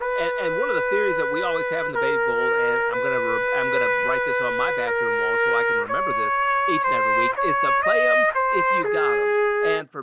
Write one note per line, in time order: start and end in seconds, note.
0.00 1.94 B4
1.94 2.92 A#4
2.92 4.86 B4
4.86 5.85 A#4
5.88 6.84 C#5
6.84 7.33 C5
7.36 7.82 C#5
7.82 8.31 D#5
8.34 8.83 C5
8.84 9.80 G#4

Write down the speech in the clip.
and and one of the theories that we always have in the Baby Bowl, and I'm gonna re- I'm gonna write this on my bathroom wall so I can remember this each and every week, is to play them if you got them, and for